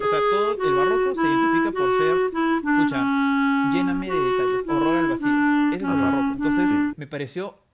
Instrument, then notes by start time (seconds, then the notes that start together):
clarinet
0.00 G#4
0.56 F#4
1.14 E4
1.72 F#4
2.32 E4
2.62 D4
2.89 C#4
4.06 F#4
4.64 E4
5.18 D4
5.79 C#4
6.36 D4